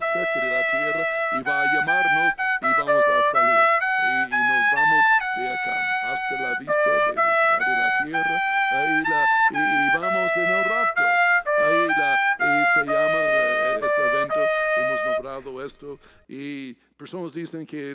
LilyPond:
\new Staff \with { instrumentName = "trumpet" } { \time 4/4 \tempo 4 = 126 e''2. fis''4 | g''4 fis''8 e''8 d''4 e''4 | fis''4 gis''4 a''4 fis''4~ | fis''2 d''4 e''4 |
fis''4 g''2 a''4 | g''4 e''2 f''4 | d''4 g''4 f''4 dis''4~ | dis''4 d''4 dis''2 | }